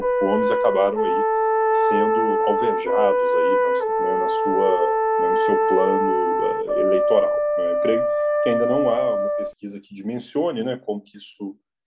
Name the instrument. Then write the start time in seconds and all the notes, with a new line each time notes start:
horn
0.00 B4
0.95 A4
2.85 B4
3.80 A4
6.67 D5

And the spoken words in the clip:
Gomes acabaram aí sendo alvejados aí na, né, na sua, né, no seu plano uh, eleitoral. Né? Eu creio que ainda não há uma pesquisa que dimensione, né, como que isso